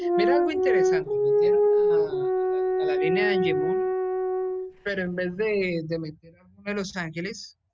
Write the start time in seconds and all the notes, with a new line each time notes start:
0.00 F4
0.50 F#4
1.06 G#4
2.08 F#4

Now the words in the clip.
Mira algo interesante, metieron a, a la, a la línea de Angemon, pero en vez de, de meter a uno de los ángeles,